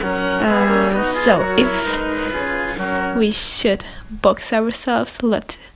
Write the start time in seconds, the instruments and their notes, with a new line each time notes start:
0.00 bassoon F#3, cello C#4, oboe A#4 F#5
0.46 bassoon G#3, cello B3, oboe G#4 E5
0.67 bassoon A#3, cello C#4
0.92 bassoon B3, cello D#4, oboe F#4 D#5
1.14 cello F4, oboe G#4
1.35 bassoon F#3, cello F#4, oboe A#4 C#5
1.64 cello E4
1.83 bassoon G#3, cello D#4, oboe B4
2.30 bassoon C#3, cello F4, oboe G#4
2.77 bassoon F#3, cello C#4, oboe F#4 A#4